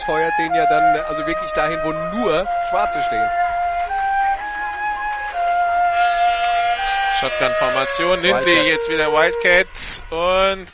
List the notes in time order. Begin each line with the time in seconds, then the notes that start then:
0.00 G#5
0.49 F5
0.96 D#5
2.43 F5
3.88 G5
4.37 G#5
5.32 F5
6.76 G5
7.27 D#5
7.73 C#5
8.24 C5
8.70 A#4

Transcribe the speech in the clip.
feuert den ja dann also wirklich dahin, wo nur Schwarze stehen. Shotgun-Formation. Lindley jetzt wieder Wildcat und